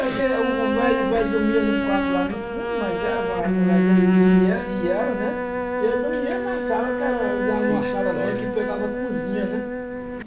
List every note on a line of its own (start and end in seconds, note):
0.00 1.13 C4
1.18 2.30 C#4
2.30 3.43 A#3
3.43 4.54 F#3
4.54 10.20 B3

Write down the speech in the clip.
Porque o velho o velho dormia num quarto lá no fundo, mas é uma mulher dele e ela, e ela né? E eu dormia na sala, que era lá numa salazinha que pegava cozinha, né?